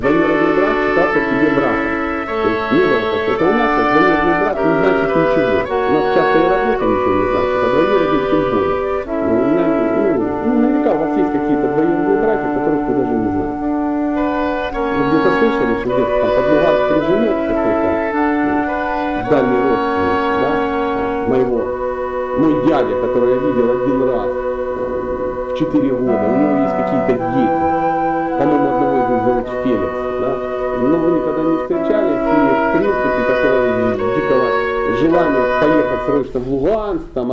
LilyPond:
<<
  \new Staff \with { instrumentName = "flute" } { \time 4/4 \tempo 4 = 53 d''4 e''2 fis''4 | e''4 fis''4 d''2 | e''4 fis''2.~ | fis''2 d''4 e''4 |
fis''2. dis''4~ | dis''2. e''4 | g''4 fis''4 dis''2 | e''4 dis''4 cis''4 dis''4 | }
  \new Staff \with { instrumentName = "oboe" } { \time 4/4 a'2 cis''4 d''4 | ais'8 b'8 cis''4 b'2 | a'1~ | a'8 b'8 cis''4 b'4. a'8~ |
a'8 b'8 cis''2 b'4~ | b'1~ | b'1~ | b'8 ais'8 b'4 cis''4 b'4 | }
  \new Staff \with { instrumentName = "clarinet" } { \time 4/4 fis'4 e'4 a'2 | g'4 fis'2 g'4 | e'4 d'2.~ | d'4 cis'4 fis'4 e'4 |
d'4 cis'2 fis'4~ | fis'2. b4 | e'2 fis'2 | e'4 fis'2. | }
  \new Staff \with { instrumentName = "bassoon" } { \time 4/4 d'4 cis'4 a4 d'4 | cis'8 b8 ais4 b2 | cis'4 d'4 d2 | d'4 ais4 b4 cis'4 |
d'4 ais2 b4~ | b2. g8 fis8 | e4 b4 b,4 b4 | cis'4 b4 ais4 b4 | }
>>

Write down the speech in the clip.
двоюродный брат считался тебе братом. То есть не было такого. Это у нас сейчас двоюродный брат не значит ничего. У нас часто и родной это ничего не значит, а двоюродный тем более. У меня, ну, ну наверняка у вас есть какие-то двоюродные братья, которых вы даже не знаете. Вы где-то слышали, что где-то там под Луганском живет какой-то ну, дальний родственник, да, а, моего, мой дядя, который я видел один раз эм, в 4 года, у него есть какие-то дети. По-моему, одного из них зовут Феликс, да, но вы никогда не встречались, и в принципе такого дикого желания поехать срочно в Луганск, там,